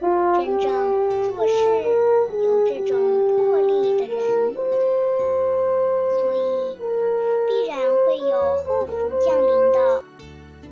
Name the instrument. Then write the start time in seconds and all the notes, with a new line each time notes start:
horn
0.01 F4
0.44 G4
1.37 A4
1.83 A#4
2.29 G#4
2.75 G4
4.08 A#4
4.55 C5
6.79 A#4
7.74 C5
8.18 C#5
8.64 C5
8.88 A#4
9.10 C5